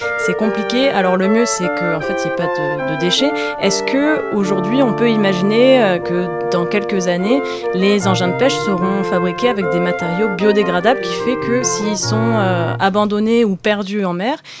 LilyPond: <<
  \new Staff \with { instrumentName = "trumpet" } { \time 4/4 \tempo 4 = 150 f''4 g''2 e''4 | f''4 g''4 a''4 g''4 | f''4 e''2 d''4~ | d''1~ |
d''2 f''4 d''8 dis''8 | f''2 c''2 | f''2 dis''4 d''4 | c''2 ais'2 | }
  \new Staff \with { instrumentName = "horn" } { \time 4/4 d''2. cis''4 | d''4 c''2~ c''8 ais'8 | a'4 ais'4 a'8 g'8 f'4~ | f'1~ |
f'1 | ais'2 a'4. ais'8 | c''4 ais'8 gis'8 g'8 a'8 ais'4~ | ais'4 a'4 f'2 | }
  \new Staff \with { instrumentName = "trombone" } { \time 4/4 ais'2. a'4~ | a'4 g'4 f'4 e'4 | d'2 cis'4 a4~ | a2. ais4~ |
ais2 c'4 ais8 c'8 | d'8 dis'8 f'2. | c'4 d'4 dis'8 f'8 g'4~ | g'4 f'8 dis'8 cis'2 | }
  \new Staff \with { instrumentName = "tuba" } { \time 4/4 ais8 a8 g2 a4 | d'4 e'4 f'4 c'4 | d'4 g4 a4 d4~ | d2. ais4~ |
ais2 a4 ais4 | ais,8 c8 d8 dis8 f4. g8 | a4 ais4 c'4 g8 f8 | dis8 c8 f4 ais,2 | }
>>